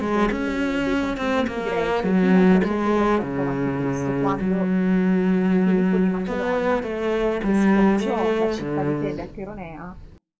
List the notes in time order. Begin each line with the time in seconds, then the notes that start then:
0.00 G#3
0.31 C#4
1.17 C4
1.47 A#3
2.03 F#3
2.63 G#3
3.21 C#3
4.40 F#3
6.26 B3
6.83 A3
7.43 G3
8.00 A3
8.59 D3